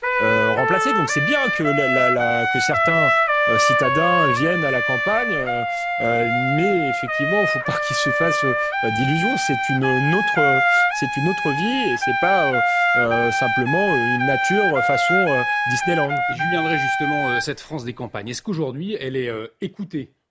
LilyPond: \new Staff \with { instrumentName = "trumpet" } { \time 4/4 \tempo 4 = 110 b'4 a'4 d''4 e''4 | fis''4 e''4 d''4 cis''4 | d''2 f''2~ | f''4 dis''4 d''2 |
g''2 gis''4 f''4 | gis''2 g''4 f''4 | g''4 gis''4 g''4 f''4 | gis''4 g''8 f''8 g''2 | }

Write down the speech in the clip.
remplacés. Donc c'est bien que certains euh, citadins viennent à la campagne, euh, euh, mais effectivement, il ne faut pas qu'ils se fassent d'illusions. C'est une, autre, c'est une autre vie et c'est pas simplement une nature façon Disneyland. Et je viendrai justement cette France des campagnes. Est-ce qu'aujourd'hui, elle est écoutée,